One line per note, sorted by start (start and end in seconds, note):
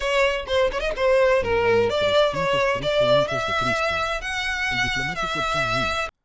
0.00 0.46 C#5
0.47 0.70 C5
0.72 0.80 C#5
0.80 0.91 D#5
0.96 1.43 C5
1.43 1.89 A#4
1.89 2.34 D5
2.34 2.81 C#5
2.82 3.27 D5
3.27 4.21 E5
4.21 5.15 F#5
5.15 6.09 E5